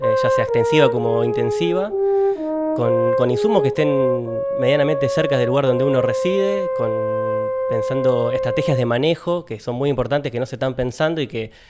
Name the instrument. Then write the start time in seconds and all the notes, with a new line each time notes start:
horn
0.00 C5
0.47 A#4
0.93 G#4
1.89 G4
2.35 D#4
2.81 C5
3.27 G#4
3.75 C5
4.24 C#5
5.63 C5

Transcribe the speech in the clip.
ya sea extensiva como intensiva, con, con insumos que estén medianamente cerca del lugar donde uno reside, con, pensando estrategias de manejo que son muy importantes, que no se están pensando y que,